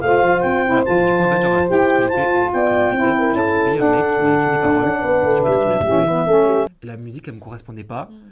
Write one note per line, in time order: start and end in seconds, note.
0.00 0.22 A3
0.00 0.65 F4
0.00 2.53 C5
0.00 0.40 F5
0.22 0.42 F3
0.40 0.85 C4
0.40 0.82 G5
0.65 0.85 E4
0.85 1.70 F3
0.85 1.67 F4
0.85 1.68 A5
1.67 2.12 E4
1.67 2.08 G4
1.67 2.08 G5
2.08 2.53 F4
2.08 2.95 F4
2.08 2.50 A5
2.52 2.91 B3
2.52 2.96 D5
2.52 3.35 G5
2.91 3.33 C4
2.91 3.75 E4
2.91 3.17 C5
3.18 3.36 A#4
3.33 3.75 C#4
3.33 5.00 A4
3.33 3.76 A5
3.75 5.84 D4
3.75 4.19 D4
3.75 5.43 F#5
4.19 4.61 D3
4.62 4.82 D4
4.82 5.02 C#4
5.00 5.24 B3
5.00 5.83 B4
5.24 5.44 A3
5.43 5.67 G3
5.43 6.67 E5
5.67 5.88 F#3
5.83 6.26 E3
5.83 6.05 C#4
5.83 6.03 G4
6.07 6.27 B3
6.07 6.26 B4
6.26 6.67 A3
6.26 6.67 C#4
6.26 6.45 A4
6.45 6.66 G4